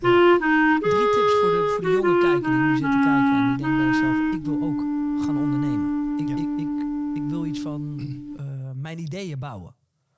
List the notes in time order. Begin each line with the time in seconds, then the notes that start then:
0.02 F4
0.39 D#4
0.80 G#4
1.82 F#4
2.01 F4
2.40 D#4
2.79 C#4
3.59 D#4
4.39 D4